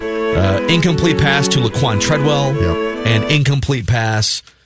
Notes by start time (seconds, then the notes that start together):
0.00 A3 E4 C#5
0.39 G#3 B3 B4
0.85 F#3 C#4 F#4 A4
1.69 G#3 B3 E4 B4
2.51 A3 C#5
2.91 B3 D5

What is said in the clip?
Uh, incomplete pass to Laquon Treadwell. Yep. And incomplete pass